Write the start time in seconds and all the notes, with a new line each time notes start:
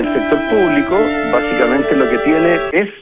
0.00 D4 E4 E5 G5
0.47 C#4
0.90 D4 A4 F5
1.40 D5
1.81 A3 G4 E5
2.29 C#5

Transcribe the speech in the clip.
el sector público básicamente lo que tiene es